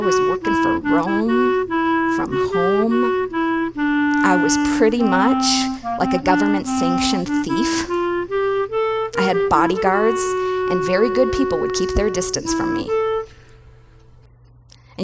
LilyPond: \new Staff \with { instrumentName = "clarinet" } { \time 4/4 \tempo 4 = 145 fis'4 e'4 d'8 e'8 fis'4 | e'4. fis'8 g'4 fis'4 | e'4 d'2. | c'2 ais8 c'8 d'4 |
c'4. d'8 e'4 f'4 | g'4 a'4 ais'8 g'8 e'8 a'16 g'16 | fis'1~ | fis'2 e'4 a'4 | }